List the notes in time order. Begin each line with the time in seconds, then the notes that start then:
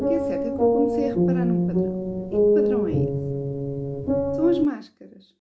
0.00 C#4
0.58 A#3
1.15 F3
1.73 F#3
2.31 G#3
2.93 C#3
4.06 C#4